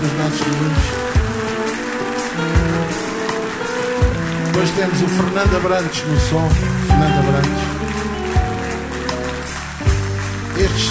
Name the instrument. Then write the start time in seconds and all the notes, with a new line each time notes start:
cello
0.00 E4
0.29 D#4
0.58 C#4
0.84 B3
1.17 A3
1.75 B3
2.33 E3
2.93 A3
3.56 B3
4.12 E3
4.74 F#3
5.32 G#3
5.63 A#3
5.93 B3
6.51 F#3
7.69 G#3
8.28 A#3
8.88 B3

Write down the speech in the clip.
dos nossos meninos. Depois temos o Fernando Abrantes no som, Fernando Abrantes. Estes